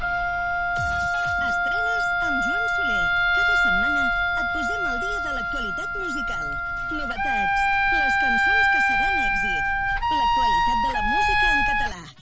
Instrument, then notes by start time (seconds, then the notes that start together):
oboe
0.00 F5
7.15 G5
10.01 A#5
10.94 G#5